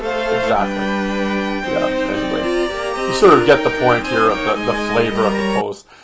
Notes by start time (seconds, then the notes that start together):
0.00 A3 A4 C5 F5
0.54 G3 D4 B4 G5
1.62 C4 D#4 C5
2.13 D5
2.42 F4 A#5
2.68 A#3 G4
2.95 C4 D#5
3.21 D4 F4 A#4
3.49 D#4 G5
3.77 D4
4.01 C4 C5 G#5
4.29 A#3 C#5 G5
4.54 G#3 D#5 G#5
5.08 G3 A#4
5.15 A#5
5.38 C#5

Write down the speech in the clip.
Exactly. Yeah. Anyway, you sort of get the point here of the the flavor of the post.